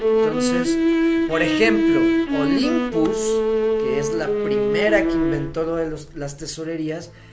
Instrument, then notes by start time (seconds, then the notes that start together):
viola
0.00 A3
0.31 B3
0.64 E4
1.31 D#4
1.62 E4
2.27 C#4
2.61 B3
2.91 A3
4.23 G#3
4.87 E3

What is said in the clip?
Entonces, por ejemplo, Olympus, que es la primera que inventó de las tesorerías,